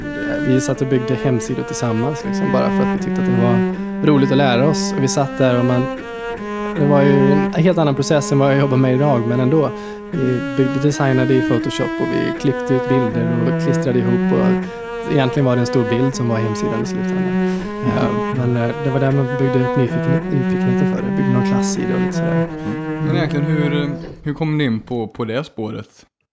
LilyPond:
\new Staff \with { instrumentName = "cello" } { \time 4/4 \tempo 4 = 80 d'4 a4 ais4 g4 | fis4 g2 c'4 | ais8 gis8 g4 gis2~ | gis4. cis'4 dis'4 e'8~ |
e'8 b4 e4 fis4 ais8~ | ais8 b4 gis4 fis4 gis8~ | gis8 ais4 b4 e8 fis4 | g4 fis8 e8 dis4 e4 | }